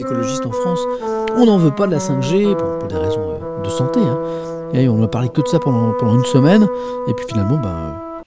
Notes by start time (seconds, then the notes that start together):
0.00 C4
0.48 B3
0.99 A3
1.44 G#3
1.92 F#3
2.42 E3
2.90 D#3
3.38 E3
5.35 B3
7.28 E4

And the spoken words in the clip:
écologistes en France. On n'en veut pas de la 5G, bon, pour des raisons euh, de santé. hein. Et on n'a parlé que de ça pendant, une semaine. Et puis finalement, ben,